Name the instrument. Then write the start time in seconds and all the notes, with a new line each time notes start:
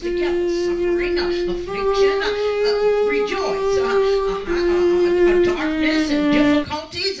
viola
0.02 F4
1.67 G4
2.20 G#4
3.31 G4
4.47 F4
5.57 D#4
6.08 D4